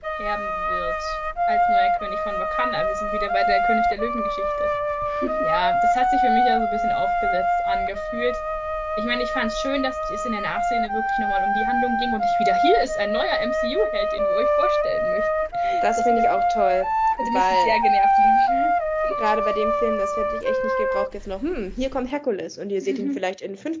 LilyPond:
\new Staff \with { instrumentName = "flute" } { \time 4/4 \tempo 4 = 91 dis''2 f''4 dis''4~ | dis''4 f''4 d''2 | dis''8 f''8 fis''4 f''2 | dis''1 |
f''8 g''2 f''4 dis''8~ | dis''4. d''4 dis''4 f''8~ | f''4. a''8 ais''4 g''4 | f''8 dis''8 d''2 c''4 | }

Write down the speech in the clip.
erben wird als neuer König von Wakanda. Wir sind wieder bei der König der Löwen-Geschichte. ja, das hat sich für mich ja so ein bisschen aufgesetzt angefühlt. Ich meine, ich fand es schön, dass es in der Nachszene wirklich nochmal um die Handlung ging und nicht wieder, hier ist ein neuer MCU-Held, den wir euch vorstellen möchten. Das, das finde ich auch toll. Hätte mich sehr genervt in dem Film gerade bei dem Film, das hätte ich echt nicht gebraucht, jetzt noch, hm, hier kommt Herkules und ihr seht ihn vielleicht in fünf